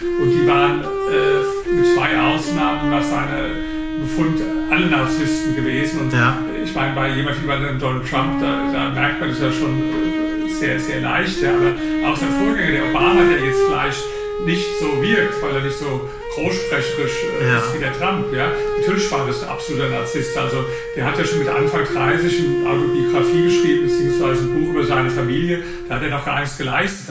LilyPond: \new Staff \with { instrumentName = "viola" } { \time 4/4 \tempo 4 = 74 f'4 g'4 f'8 dis'8 d'4 | dis'1~ | dis'2 cis'4 dis'4~ | dis'2 f'8 dis'8 cis'8 dis'8 |
f'8 g'8 gis'2. | ais'2 gis'2 | ais'2 gis'4 f'4~ | f'1 | }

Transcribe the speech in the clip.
Und die waren äh, mit zwei Ausnahmen nach seiner Befund alle Narzissten gewesen. Und ja. ich meine, bei jemand wie bei Donald Trump, da, da, merkt man das ja schon äh, sehr, sehr leicht. Ja. Aber auch sein Vorgänger, der Obama, der jetzt vielleicht nicht so wirkt, weil er nicht so großsprecherisch äh, ja. ist wie der Trump. Ja? Natürlich war das ein absoluter Narzisst. Also der hat ja schon mit Anfang 30 eine Autobiografie geschrieben, beziehungsweise ein Buch über seine Familie. Da hat er noch gar nichts geleistet.